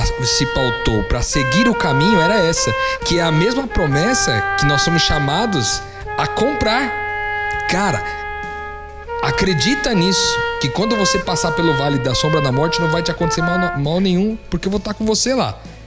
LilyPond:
\new Staff \with { instrumentName = "oboe" } { \time 4/4 \tempo 4 = 139 ais'2. c''4 | ais'2 c''4 ais'4~ | ais'8 gis'8 g'2.~ | g'2 gis'2~ |
gis'1~ | gis'4 ais'4 gis'4 ais'4~ | ais'4 c''4 ais'2 | c''4 ais'4. a'8 f'4 | }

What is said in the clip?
se pautou para seguir o caminho era essa, que é a mesma promessa que nós somos chamados a comprar. Cara, Acredita nisso, que quando você passar pelo vale da sombra da morte não vai te acontecer mal, mal nenhum, porque eu vou estar com você lá.